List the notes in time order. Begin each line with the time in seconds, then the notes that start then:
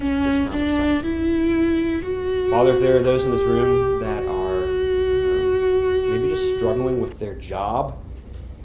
0.00 C#4
0.52 D4
1.03 E4
2.02 F#4
3.05 G4
4.03 F#4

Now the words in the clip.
this time of suffering. Father, if there are those in this room that are um, maybe just struggling with their job,